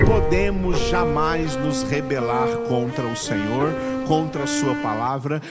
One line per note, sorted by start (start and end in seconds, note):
0.02 0.74 D#3
0.76 1.44 A#3
1.44 2.16 C4
2.16 2.88 A#3
2.88 3.24 D#4
3.25 3.61 D4
3.62 4.34 C4
4.34 5.06 D4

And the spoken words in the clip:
podemos jamais nos rebelar contra o Senhor, contra a Sua palavra,